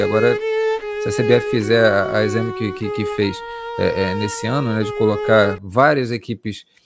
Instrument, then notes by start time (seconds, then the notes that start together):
violin
0.00 G#4
0.39 A4
0.80 G#4
1.61 F#4
2.82 G#4
3.21 A#4
4.79 G#4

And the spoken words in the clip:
Agora, se a CBF fizer a, exame que, que, que fez é, é, nesse ano, né, de colocar várias equipes,